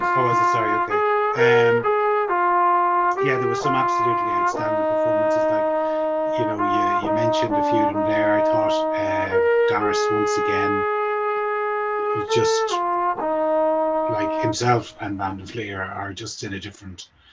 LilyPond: \new Staff \with { instrumentName = "trombone" } { \time 4/4 \tempo 4 = 132 f'2 gis'4 ais'4 | gis'4 f'2 g'4 | f'2 dis'2~ | dis'2~ dis'8 f'4 dis'8~ |
dis'8 d'4 dis'2~ dis'8~ | dis'8 ais'4 gis'2~ gis'8~ | gis'2. a'4 | f'4 dis'2. | }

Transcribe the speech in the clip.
Oh, was it? Sorry. Okay. Um, yeah, there was some absolutely outstanding performances. Like, you know, you you mentioned a few of them there. I thought uh, Doris once again, just like himself and Van der Flier are just in a different